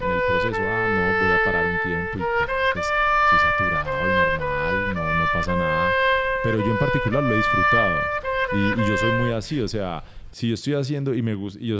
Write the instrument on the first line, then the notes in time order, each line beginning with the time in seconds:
oboe
0.00 B4
0.51 A4
2.19 A#4
2.47 C5
2.75 D5
3.85 C5
4.39 B4
4.94 D5
5.47 C5
6.57 B4
7.11 D5
8.23 C5
8.47 B4
8.77 C5